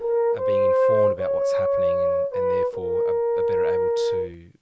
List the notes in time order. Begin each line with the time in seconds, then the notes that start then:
0.00 A#4
0.37 C5
1.17 C#5
2.31 B4
2.73 A#4